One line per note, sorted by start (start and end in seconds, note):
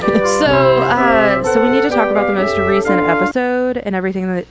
0.00 0.44 G3
0.00 0.23 G4
0.00 0.47 B4
0.00 0.48 D5
0.23 0.47 F4
0.44 0.91 C3
0.44 0.97 E4
0.44 0.95 G4
0.51 0.96 C5
0.94 1.41 C4
0.94 1.43 G4
0.94 1.87 C5
0.94 1.43 E5
1.42 1.66 B3
1.42 1.90 A4
1.42 1.90 F#5
1.68 1.88 A3
1.87 2.35 B3
1.87 2.84 G4
1.87 2.35 D5
1.87 2.14 G5
2.14 2.36 F5
2.36 2.84 C#4
2.36 3.31 A4
2.36 2.83 E5
2.84 3.31 D4
2.84 3.31 F4
2.84 3.31 F5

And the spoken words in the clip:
so uh, so we need to talk about the most recent episode and everything that